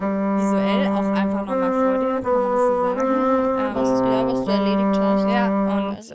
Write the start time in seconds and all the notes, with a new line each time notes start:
0.00 G3
1.47 C4
2.23 B3
2.95 C4
3.72 C3
4.45 G3